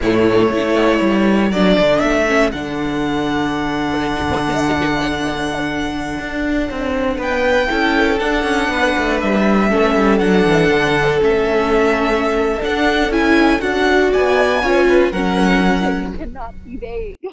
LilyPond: <<
  \new Staff \with { instrumentName = "violin" } { \time 4/4 \tempo 4 = 119 cis''2. d''4 | e''4 fis''2.~ | fis''1~ | fis''2~ fis''16 g''4.~ g''16~ |
g''16 fis''2 e''4.~ e''16~ | e''16 fis''2 e''4.~ e''16~ | e''4 fis''4 gis''4 fis''4 | gis''2 fis''2 | }
  \new Staff \with { instrumentName = "violin" } { \time 4/4 e'4 a'2.~ | a'1~ | a'1~ | a'2~ a'16 b'4 a'8.~ |
a'4~ a'16 b'2 a'8.~ | a'1~ | a'1 | d''4 cis''8 b'8 ais'2 | }
  \new Staff \with { instrumentName = "viola" } { \time 4/4 a4 e'2 d'4~ | d'8 cis'8 d'2.~ | d'1~ | d'2.~ d'16 e'8.~ |
e'16 d'2. cis'8.~ | cis'16 d'2 cis'4.~ cis'16~ | cis'4 d'4 e'4 fis'4~ | fis'4 f'4 cis'2 | }
  \new Staff \with { instrumentName = "cello" } { \time 4/4 a,4 a4 g4 fis8 d8 | a4 d2.~ | d1~ | d16 d'4 c'4 b4 cis'8.~ |
cis'16 d'8 cis'8 b8 a8 g4 a8 g16~ | g16 fis8 e8 d4 a4.~ a16~ | a4 d'4 cis'4 d'4 | b4 cis'4 fis2 | }
>>